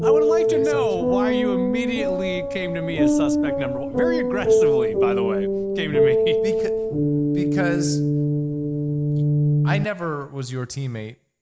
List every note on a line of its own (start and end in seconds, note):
0.00 0.98 A3
0.99 1.95 B3
1.95 2.93 C#4
2.96 3.44 D4
3.44 3.93 C#4
3.94 4.43 B3
4.44 4.93 A3
4.93 5.92 G3
5.93 6.91 A3
6.91 9.85 D3